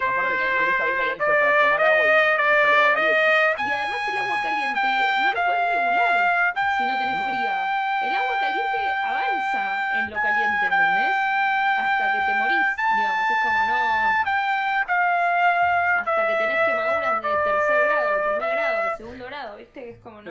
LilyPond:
\new Staff \with { instrumentName = "trumpet" } { \time 4/4 \tempo 4 = 101 c''2 d''4 dis''4 | d''4 dis''4 gis''2 | g''4 f''2 g''4~ | g''1~ |
g''4 gis''4 g''2~ | g''4. a''2~ a''8 | g''4 f''2 e''4~ | e''4 d''2 e''4 | }